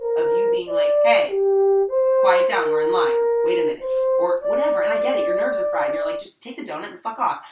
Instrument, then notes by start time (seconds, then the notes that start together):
horn
0.00 A#4
0.66 D5
1.28 G4
1.89 C5
2.51 A#4
3.80 C5
4.41 D5